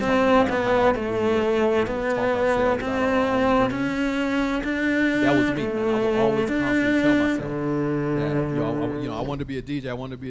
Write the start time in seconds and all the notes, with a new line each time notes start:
0.00 C4
0.49 B3
0.94 A3
1.86 B3
2.80 C4
3.70 C#4
4.63 D4
5.56 A3
6.48 D4
7.38 D3